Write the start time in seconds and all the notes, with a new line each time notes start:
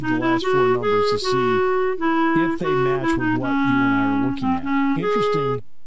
0.01 D#4
0.20 E4
0.41 F#4
0.79 G#4
1.21 F#4
1.97 E4
2.61 F#4
2.99 E4
3.18 D#4
3.40 C#4
4.39 C4
4.62 C#4
4.99 G#4